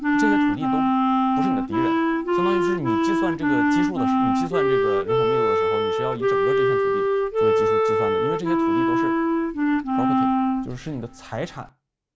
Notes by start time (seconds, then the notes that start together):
0.00 D4
0.58 C4
1.68 E4
2.24 F4
2.81 E4
3.38 D4
3.92 C4
4.50 G4
5.05 A4
6.19 G4
7.31 A4
8.42 E4
9.53 D4
9.83 C4